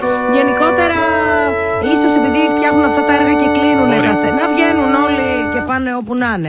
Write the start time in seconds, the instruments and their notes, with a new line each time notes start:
0.00 tuba B3, trombone F#4, horn B4, trumpet D5
0.92 tuba C#4, trombone E4, horn A4, trumpet E5
1.82 trombone D4, tuba D4, trumpet F#5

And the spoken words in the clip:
Γενικότερα, ίσως επειδή φτιάχνουν αυτά τα έργα και κλείνουν Μπορεί. τα στενά, βγαίνουν όλοι και πάνε όπου να είναι.